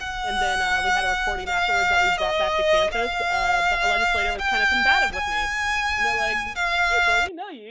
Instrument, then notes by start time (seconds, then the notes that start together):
violin
0.00 F#5
1.46 F5
2.17 D#5
2.91 F5
4.38 G5
5.13 G#5
6.55 F5